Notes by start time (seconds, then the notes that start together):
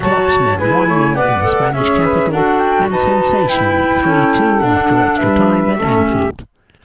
0.00 F#3 F#4 C#5 A5
0.58 G#3 E4 B4 G#5
0.87 A3 C#5
1.13 B3 B4 D5 F#5
1.42 A4
1.73 C#4 G#4 C#5 E5
2.02 B4
2.31 D4 F#4 A4 F#5
2.58 G5
2.89 D#4 B4 A5
3.44 E4 G5
4.02 C#4 A4
4.59 D4 F#5
5.17 B4 E5
5.23 G3
5.77 A3 C#4 A4
6.07 G4